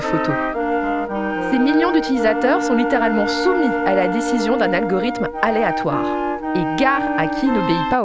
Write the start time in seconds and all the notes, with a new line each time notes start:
0.00 C4 D#4 A4 D#5
0.28 G4
0.53 A#3 D4 A#4 F5
0.82 G#3
1.08 G3 D#4 G5
1.35 F3
1.57 D#3
2.12 A#3 D4 F5
5.32 D#4 G5
5.86 D4 F4 G#5
6.38 D#4 G5
6.92 D4
7.44 C4 C5 A5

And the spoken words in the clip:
photo. Ces millions d'utilisateurs sont littéralement soumis à la décision d'un algorithme aléatoire. Et gare à qui n'obéit pas